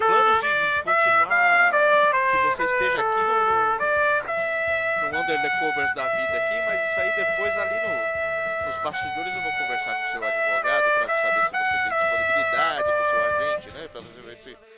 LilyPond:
\new Staff \with { instrumentName = "trumpet" } { \time 4/4 \tempo 4 = 141 a'4 d''4 e''4 f''4 | d''4 c''4 b'4 a'4~ | a'4 d''4 e''2 | fis''2 e''2~ |
e''1~ | e''4 fis''2. | e''4 d''4 e''4 fis''4 | e''2 d''2 | }